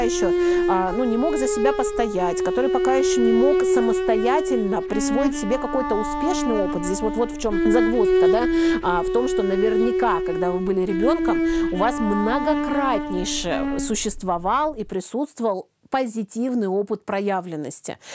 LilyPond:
\new Staff \with { instrumentName = "viola" } { \time 4/4 \tempo 4 = 138 f'2 gis'2~ | gis'4 fis'2.~ | fis'2.~ fis'16 cis'8.~ | cis'16 d'2.~ d'8.~ |
d'4~ d'16 e'4 fis'4 e'8.~ | e'16 fis'2.~ fis'8.~ | fis'4 e'2 d'4~ | d'2. cis'4 | }